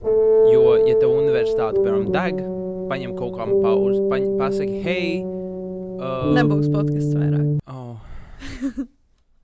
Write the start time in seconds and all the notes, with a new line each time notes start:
0.03 A3
1.70 G3
2.06 F#3
3.45 G3
4.82 F#3
6.21 D3